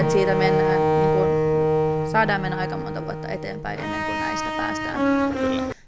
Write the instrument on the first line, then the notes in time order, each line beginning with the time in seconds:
double bass
0.00 D#3
3.80 D#4
4.94 C#4
5.32 C4